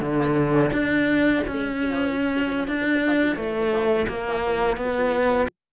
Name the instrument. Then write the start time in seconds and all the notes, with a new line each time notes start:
cello
0.00 D3
0.72 D4
1.47 C#4
2.67 D4
3.36 A3
4.07 A#3
4.76 B3